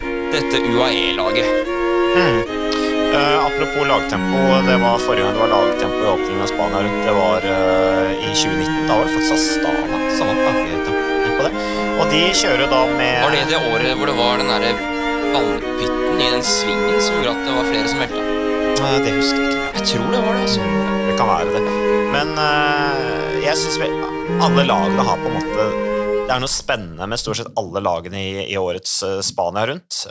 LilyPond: <<
  \new Staff \with { instrumentName = "violin" } { \time 4/4 \tempo 4 = 73 ais'4. c''8 cis''4 dis''4 | f''4 fis''4 dis''8 d''8 dis''8 f''8~ | f''2 g''2 | gis''4 g''4 f''2 |
g''4 f''2 dis''4 | f''4 fis''4 dis''4 f''4 | dis''4 cis''4 b'4 ais'4~ | ais'2. c''4 | }
  \new Staff \with { instrumentName = "violin" } { \time 4/4 f'2 ais'4 gis'4~ | gis'4 ais'4 fis'8 f'8 fis'4 | b'4 ais'2. | c''4 g'4 c''4 ais'4~ |
ais'4 b'4 ais'8 gis'8 fis'4 | b'4 ais'4 gis'2 | ais'2 gis'4 g'4~ | g'4. gis'8 ais'4. gis'8 | }
  \new Staff \with { instrumentName = "viola" } { \time 4/4 cis'4. dis'8 f'4 dis'4 | cis'2 dis'2~ | dis'4 d'4 dis'2~ | dis'2. d'4 |
dis'2 d'4 dis'4 | gis'4 cis'4 dis'4 cis'4 | ais4 dis'2.~ | dis'1 | }
  \new Staff \with { instrumentName = "cello" } { \time 4/4 ais2. c'4 | cis'4 fis4 b4. ais8 | gis4 ais4 dis4 dis'8 d'8 | c'4 ais4 gis4 ais4 |
dis4 gis4 ais4 b4 | gis4 ais4 c'4 cis'4 | g2 gis4 dis4~ | dis4. f8 g8 dis8 gis4 | }
>>